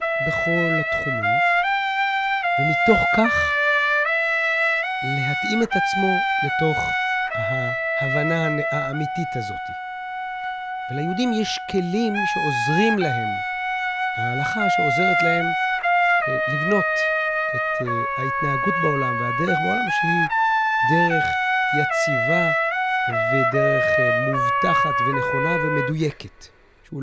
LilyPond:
\new Staff \with { instrumentName = "trumpet" } { \time 4/4 \tempo 4 = 74 e''4. f''8 g''4 f''4 | d''4 e''4 fis''4 g''4 | fis''4 e''2 fis''4~ | fis''2. gis''4 |
fis''2 f''4 fis''8 f''8 | dis''2 cis''2 | fis''8 gis''8 a''4 fis''4 e''4 | fis''8 e''8 dis''4 cis''4 b'4 | }